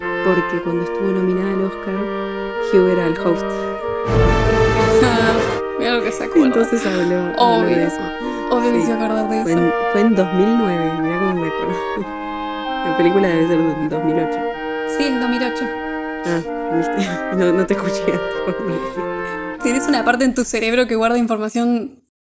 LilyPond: <<
  \new Staff \with { instrumentName = "flute" } { \time 4/4 \tempo 4 = 95 c''4 d''2.~ | d''4 dis''4 d''4 dis''4~ | dis''2. g''4~ | g''4 ais''4 gis''8 g''8 f''4 |
g''4. gis''8 ais''4 gis''4 | g''4 gis''4 f''4 g''4~ | g''2 f''4 dis''4 | d''4 c''2 ais'4 | }
  \new Staff \with { instrumentName = "oboe" } { \time 4/4 a'4 ais'2.~ | ais'1~ | ais'2 g'4 ais'4~ | ais'2. d''4 |
dis''4. d''8 dis''8 cis''8 c''4~ | c''2 ais'2~ | ais'2~ ais'8 gis'8 g'8 a'8 | ais'2 a'4 f'4 | }
  \new Staff \with { instrumentName = "clarinet" } { \time 4/4 f'2. g'4 | gis'8 f'8 g'4 gis'8 f'8 g'4~ | g'2. dis'4~ | dis'4 f'2 ais'4~ |
ais'4 dis'8 f'8 g'4 dis'4~ | dis'2 d'4 dis'4~ | dis'2 d'4 dis'8 f'8 | g'2 f'8 dis'8 d'4 | }
  \new Staff \with { instrumentName = "bassoon" } { \time 4/4 f4 ais4 gis4 g4 | ais4 g4 ais4 dis4~ | dis1 | dis'4 d'2 ais4 |
dis'2 dis4 gis4 | c'4 f4 ais4 dis4~ | dis4 dis'4 ais4 c'4 | g8 f8 dis8 c8 f4 ais,4 | }
>>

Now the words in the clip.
porque cuando estuvo nominada al Oscar, Hugh era el host. Claro que se acuerda. Entonces habló, habló de Obvio. eso. Obvio que sí. se iba a acordar de Fue eso. en, fue en 2009, mirá cómo me acuerdo. La película debe ser del 2008. Sí, es 2008. Ah, viste, no, no te escuché antes cuando lo dijiste. Tienes una parte en tu cerebro que guarda información